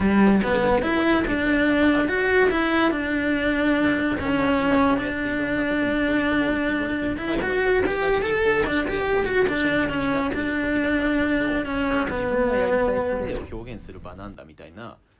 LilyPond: \new Staff \with { instrumentName = "cello" } { \time 4/4 \tempo 4 = 144 g4 b4 e'4 d'4~ | d'4 fis'4 e'4 d'4~ | d'2 cis'2 | d'1~ |
d'4~ d'16 e'8 fis'4 g'4 a'16~ | a'8. d'8 g'4 fis'8 d'4 cis'16~ | cis'8. d'2.~ d'16 | cis'4 b2. | }